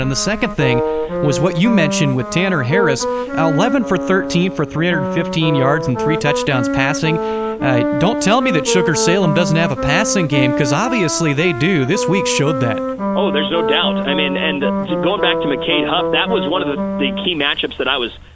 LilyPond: \new Staff \with { instrumentName = "bassoon" } { \time 4/4 \tempo 4 = 111 gis4 dis4 f4 g4 | gis4 ais8 b8 cis'4 cis4~ | cis4 fis4 e4 a8 b8 | cis'4 a4 d'4. c'8 |
ais8 a8 g4 c'4 d'4 | e'4 f'4 b4 c'4 | g4 a8 g8 fis4 g8 f8 | e4 d8 e8 fis8 d8 g4 | }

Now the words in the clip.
And the second thing was what you mentioned with Tanner Harris 11 for 13 for 315 yards and three touchdowns passing. Uh, don't tell me that Sugar Salem doesn't have a passing game because obviously they do. This week showed that. Oh, there's no doubt. I mean, and going back to McCade Huff, that was one of the, the key matchups that I was